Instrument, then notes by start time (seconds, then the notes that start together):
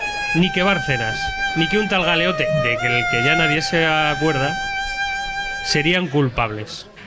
violin
0.00 G#5
0.42 G5
2.00 D#5
2.78 F5
3.56 G5